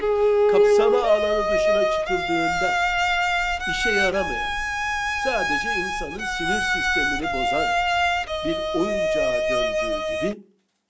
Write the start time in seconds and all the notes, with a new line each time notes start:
0.00 G#4
1.03 D#5
2.05 F5
3.59 F#5
4.13 G#5
6.18 F#5
7.23 F5
8.26 D#5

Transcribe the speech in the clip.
kapsama alanı dışına çıkıldığında işe yaramayan, sadece insanın sinir sistemini bozan bir oyuncağa döndüğü gibi,